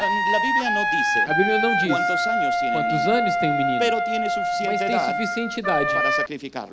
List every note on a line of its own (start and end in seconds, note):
0.00 0.62 A#5
0.64 1.26 G#5
1.28 1.88 G5
1.88 5.63 F5
5.63 6.25 D5